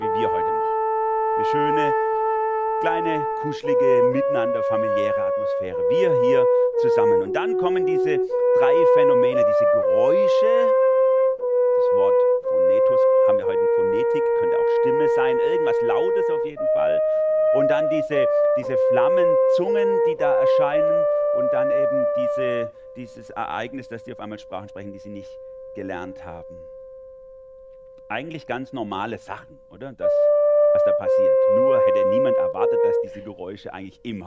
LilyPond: \new Staff \with { instrumentName = "horn" } { \time 4/4 \tempo 4 = 58 a'2.~ a'8 b'8 | cis''4. b'4 ais'8 fis'4 | b'4 d''8 c''4. b'4 | c''4 ais'2. |
dis''4. d''8 c''4 ais'8 c''8 | d''2 c''2~ | c''1~ | c''4 d''4 c''4. ais'8 | }